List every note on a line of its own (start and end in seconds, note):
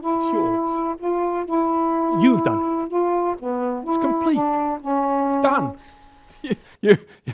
0.00 0.95 E4
0.97 1.45 F4
1.45 2.87 E4
2.87 3.35 F4
3.39 3.83 B3
3.83 4.31 E4
4.31 4.79 D4
4.81 5.76 C#4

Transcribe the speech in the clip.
It's yours. You've done it. It's complete. It's done. you, you,